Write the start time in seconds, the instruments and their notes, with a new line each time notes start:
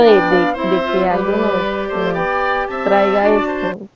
0.00 bassoon B3, clarinet D4, oboe D5
0.07 flute G5
0.30 flute F5
0.53 bassoon C4, clarinet E4, oboe C5, flute E5
0.83 clarinet F4
1.08 bassoon G3, clarinet G4, oboe B4, flute D5
1.88 bassoon A3, oboe C5
2.13 bassoon B3, oboe D5, flute G5
2.67 bassoon C4, oboe E5, flute A5
3.20 bassoon D4, clarinet F#4, oboe D5
3.47 oboe C5